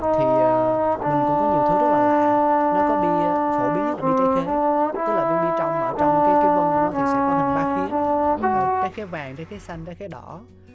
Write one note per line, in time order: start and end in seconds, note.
0.00 0.98 D#4
1.02 3.97 D4
3.98 4.44 C4
4.44 4.94 D4
4.95 5.93 E4
5.96 6.91 D4
6.91 7.90 C#4
7.90 8.39 D4
8.41 8.91 F#4